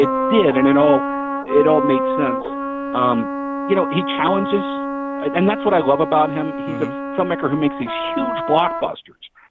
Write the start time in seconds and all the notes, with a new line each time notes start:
0.00 C4
0.50 C#4
1.46 C4
2.45 C#4
7.85 E4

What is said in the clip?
it, it did, and it all it all made sense. Um, you know, he challenges, and that's what I love about him. He's mm-hmm. a filmmaker who makes these huge blockbusters.